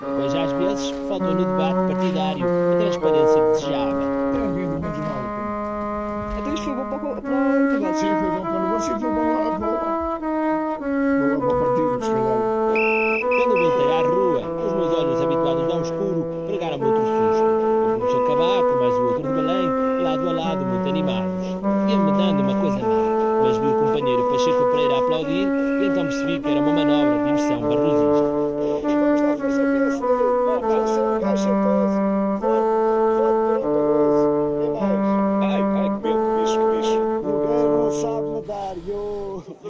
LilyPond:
\new Staff \with { instrumentName = "bassoon" } { \time 4/4 \tempo 4 = 50 cis4 fis4 f8 dis8 cis4 | gis2 cis'8 dis'8 e'8 dis'8 | e'8 dis'8 cis'8 b8 a4 b4 | e2 a4 b4 |
c'4 fis4 g4 a4 | b4 cis'4 d'4 d4 | d'8 cis'8 b8 a8 g4 a4 | d4 g4 a4 d4 | }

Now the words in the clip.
pois às vezes faltou no debate partidário a transparência desejável. Tem vindo menos mal o tempo. Então isto foi bom para o, para o negócio? Sim, foi bom para o negócio e foi bom lá para o, foi lá para o partido, se calhar. Quando voltei à rua, os meus olhos habituados ao escuro pregaram-me outro susto. O professor Cavaco, mais o outro de Belém, lado a lado, muito animados. Ia-me dando uma coisa má, mas vi o companheiro Pacheco Pereira aplaudir e então percebi que era uma manobra de diversão barrosista. Vamos dar força ao PSD. Você é um gajo jeitoso. Voto, voto de Durão Barroso. Nem mais. Ai, ai, que medo, que bicho, que bicho. Nogueira não sabe nadar. E eu,